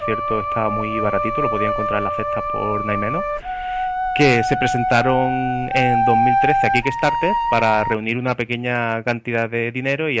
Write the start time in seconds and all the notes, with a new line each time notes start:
0.00 D5
3.42 F#5
5.68 G5
6.81 A#5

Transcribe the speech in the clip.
cierto está muy baratito, lo podía encontrar en las cestas por nada menos, que se presentaron en 2013 a Kickstarter para reunir una pequeña cantidad de dinero y